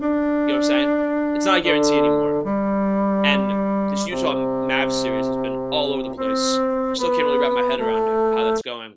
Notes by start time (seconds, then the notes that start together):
0.00 D4
1.63 D3
2.44 G3
4.09 C3
6.16 C4
6.98 B3
7.78 A3